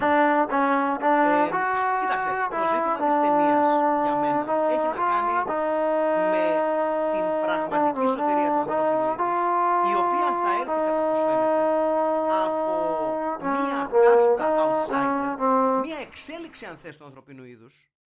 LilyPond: \new Staff \with { instrumentName = "trombone" } { \time 4/4 \tempo 4 = 121 d'4 cis'4 d'4 fis'4~ | fis'4 e'4 d'2~ | d'4 dis'4 f'4 dis'4~ | dis'2.~ dis'8 d'8 |
c'8 d'4 dis'4 f'4.~ | f'4. dis'2~ dis'8~ | dis'2. cis'4 | ais4 dis'4 cis'4 c'4 | }